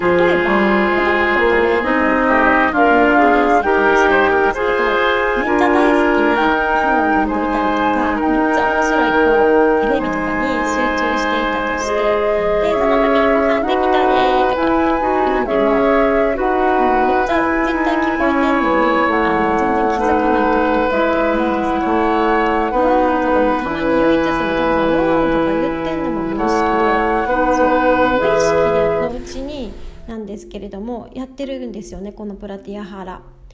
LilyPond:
<<
  \new Staff \with { instrumentName = "flute" } { \time 4/4 \tempo 4 = 66 c''2 dis''4 f''4 | g''4 gis''2 g''4 | gis''4 g''2 gis''4~ | gis''4 dis''4 e''4 fis''4 |
gis''4 e''4 fis''4 gis''4~ | gis''4 fis''2 e''8 fis''8~ | fis''2 gis''2~ | gis''4 fis''2 e''4 | }
  \new Staff \with { instrumentName = "oboe" } { \time 4/4 gis'2~ gis'8 g'8 f'4 | ais'8 c''16 ais'16 c''4 ais'2 | c''4 ais'2 c''4~ | c''2 cis''4 b'4~ |
b'4 cis''4 b'2 | cis''2 b'2 | cis''4 b'2.~ | b'4 cis''4 b'2 | }
  \new Staff \with { instrumentName = "clarinet" } { \time 4/4 f'2 dis'4 ais'8 gis'8 | g'4 gis'4 f'4 dis'4~ | dis'1~ | dis'4 gis'2 fis'4 |
e'8 fis'8 gis'4 fis'4 e'4~ | e'2 dis'4 e'4~ | e'4 dis'4 e'2~ | e'2 dis'4 gis'4 | }
  \new Staff \with { instrumentName = "bassoon" } { \time 4/4 f8 g8 gis8 ais8 c'4 d'4 | dis'4 f'4 d'4 dis'4 | gis4 dis'4 dis4 gis4~ | gis2 cis'4 dis'4 |
e'8 dis'8 cis'4 dis'4 e'8 dis'8 | cis'8 b8 a2 gis4 | a4 b4 e2~ | e4 a4 b4 e4 | }
>>